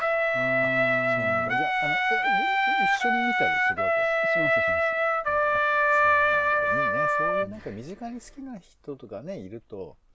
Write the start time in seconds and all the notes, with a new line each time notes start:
0.00 E5
1.49 F#5
2.23 G5
3.00 F#5
3.76 E5
5.25 D5